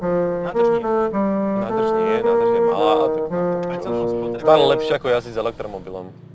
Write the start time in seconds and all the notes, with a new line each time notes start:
0.00 F3
0.53 A#3
0.82 A3
1.12 G3
1.67 A3
2.20 A#3
2.75 D#3
3.29 F3
3.83 A#2
4.41 D#3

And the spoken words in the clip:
nádrž nie. Nádrž nie nádrž je malá, ale tak no, tak Aj celkom spotreba. Stále je lepšie ako jazdiť s elektromobilom.